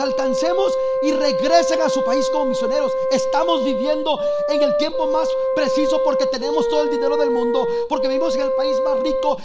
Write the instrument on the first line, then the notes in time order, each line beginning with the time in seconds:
horn
0.00 C5
4.15 D5
4.91 C5
6.40 A#4
7.90 C5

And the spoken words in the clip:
alcancemos y regresen a su país como misioneros. Estamos viviendo en el tiempo más preciso porque tenemos todo el dinero del mundo, porque vivimos en el país más rico,